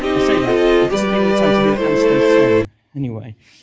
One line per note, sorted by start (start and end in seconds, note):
0.00 0.88 C4
0.00 0.46 D#4
0.00 0.45 G4
0.00 0.91 D#5
0.46 0.89 F4
0.46 0.90 A4
0.89 1.76 G3
0.89 1.77 G4
0.89 1.79 B4
0.89 1.75 D5
1.75 2.64 A3
1.75 2.65 E4
1.75 2.65 A4
1.75 2.63 C5